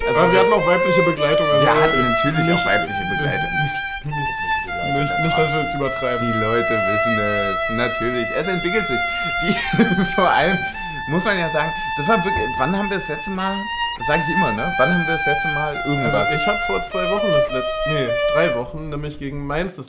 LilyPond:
\new Staff \with { instrumentName = "violin" } { \time 4/4 \tempo 4 = 103 ais'4 c''4 d''4 e''4 | f''4 g''2 a''4 | f''2 e''2~ | e''2~ e''8 f''4.~ |
f''8 g''2 a''4.~ | a''2. ais''4 | a''4 g''2 f''4~ | f''4 dis''8 d''8 dis''4 d''4 | }